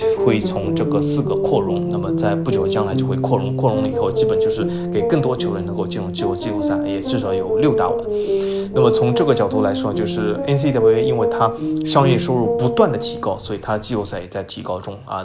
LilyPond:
\new Staff \with { instrumentName = "tuba" } { \time 4/4 \tempo 4 = 145 a8 g8 fis8 e8 d4 g4 | f4 e4 g4 c4~ | c4 c'8 ais8 a4 f4 | ais4 f2 f'8 dis'8 |
d'4 c'8 ais8 a4 ais8 gis8 | g4 a4 ais4 c'4 | f4 cis'4 a4 ais4 | dis4 f4 ais2 | }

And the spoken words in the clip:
会从这个四个扩容，那么在不久的将来就会扩容，扩容了以后，基本就是给更多球员能够进入季后季后赛，也至少有六大碗。那么从这个角度来说，就是 NCAA 因为它 商业收入不断的提高，所以它季后赛也在提高中啊。